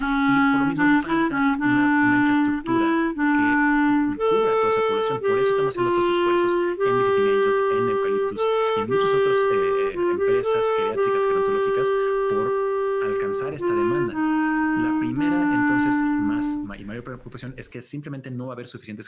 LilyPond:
\new Staff \with { instrumentName = "clarinet" } { \time 4/4 \tempo 4 = 115 cis'4. d'8 e'8 cis'8 d'4~ | d'4 e'4 d'2 | a'2 g'4 f'4~ | f'4 g'2. |
a'4 g'2 f'8 g'8 | a'4 g'2.~ | g'2 f'4 dis'4~ | dis'4 d'2. | }